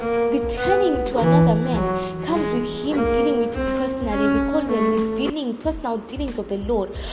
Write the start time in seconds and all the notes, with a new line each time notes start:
0.00 A#3
0.56 B3
1.21 E3
1.75 F#3
2.32 G#3
2.96 A#3
3.54 C4
4.10 C#4
4.68 A3